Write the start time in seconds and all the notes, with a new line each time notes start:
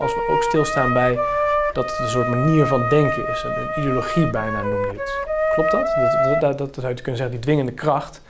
0.00 A#4
0.54 D#5
1.14 D5
1.74 D#5
4.33 C#5
4.62 B4
4.96 C#5
5.26 D#5
5.83 E5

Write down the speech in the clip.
als we ook stilstaan bij dat het een soort manier van denken is, een, een ideologie bijna noemde je het. Klopt dat? Dat, dat, dat, dat zou je kunnen zeggen, die dwingende kracht.